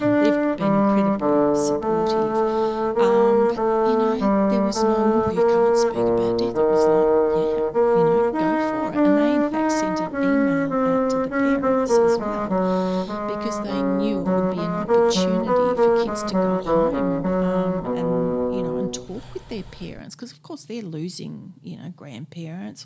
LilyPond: \new Staff \with { instrumentName = "bassoon" } { \time 4/4 \tempo 4 = 101 d'4 g4 d4 a4~ | a4 ais4 a4 g4 | a4 ais4 ais,4 dis4~ | dis4 ais4 dis'4 d'4 |
dis'4 cis'4 c'4 cis'8 c'8 | ais8 gis8 fis4 gis4 cis4 | fis8 gis8 ais8 fis8 b8 ais8 gis8 fis8 | e8 cis8 fis4 b,2 | }